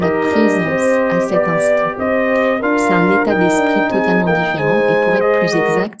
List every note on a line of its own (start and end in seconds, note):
0.00 0.31 D#4
0.00 2.59 G4
0.00 0.64 A#4
0.00 1.30 D#5
0.31 0.64 D4
0.66 1.30 C4
0.66 1.29 C5
1.29 1.95 B3
1.29 1.94 D5
1.29 1.98 D5
1.97 2.62 C4
1.97 2.59 C5
1.97 2.62 D#5
2.59 3.27 D4
2.59 3.26 F4
2.59 3.90 A#4
2.59 3.27 F5
3.26 5.22 D#4
3.26 3.56 D#4
3.26 3.91 G5
3.56 3.89 D4
3.90 4.22 C4
3.90 4.24 G#4
3.90 4.24 G#5
4.24 4.56 A#3
4.24 4.56 A#4
4.24 4.57 G5
4.56 5.87 G#3
4.56 5.54 C5
4.56 5.20 G#5
5.20 5.51 G#4
5.20 5.85 D#5
5.51 5.84 F#4
5.51 5.86 A#4